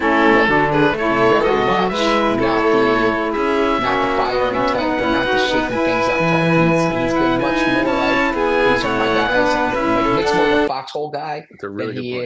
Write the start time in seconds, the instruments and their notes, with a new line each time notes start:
0.00 cello A3, saxophone C#4, violin E4, oboe A4
0.47 cello D3, saxophone D4, violin F#4
0.71 violin G#4, oboe B4
0.91 cello A3, violin A4
0.98 saxophone E4, oboe C#5
1.43 cello G#3, saxophone F#4, oboe D#5
1.68 cello F#3
1.88 cello G#3, saxophone E4, violin B4, oboe E5
2.38 cello A3, violin A4, oboe C#5
3.30 cello C#4, violin G#4, oboe E5
3.79 cello A#3, saxophone C#4, violin F#4
4.26 cello B3, saxophone B3, oboe D#5
4.51 saxophone C#4, oboe E5
4.77 saxophone D#4, violin B4, oboe F#5
4.99 cello C#4, saxophone E4
5.23 cello D#4, saxophone F#4
5.46 cello B3, saxophone D#4
5.70 saxophone E4, cello E4, oboe G#5
6.19 cello E3
6.92 cello E4
7.15 oboe F#5
7.39 cello D#4, oboe G#5
7.85 cello C#4, violin C#5, oboe A5
8.33 cello B3, violin G#4, oboe G#5
8.81 cello A3, violin C#5, oboe F#5
9.26 cello B3, saxophone D4, violin B4
9.74 cello C#4, saxophone E4, oboe E5
10.03 violin A4
10.20 saxophone D4, cello D4, oboe F#5